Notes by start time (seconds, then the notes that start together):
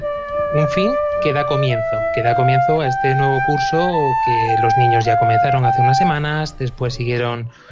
0.00 D5
1.68 E5
2.22 F5
2.82 G5
3.91 A5
4.47 G5
5.04 F5
5.61 G5